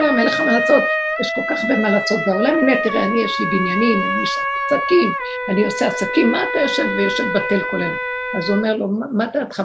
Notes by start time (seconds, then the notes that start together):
0.00 D#5
1.15 E5
2.31 D#5
2.88 C#5
5.19 B4